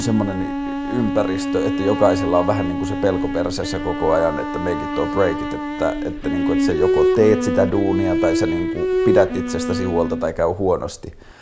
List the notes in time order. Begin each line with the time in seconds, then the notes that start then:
0.00 C#4
3.62 D4
6.23 C#4
6.72 F#4
7.19 B3
7.73 E4
8.76 F#4
9.29 B3